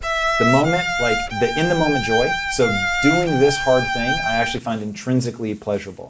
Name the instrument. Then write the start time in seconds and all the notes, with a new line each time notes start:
violin
0.02 E5
0.64 F5
1.30 G5
2.59 F5
3.26 G5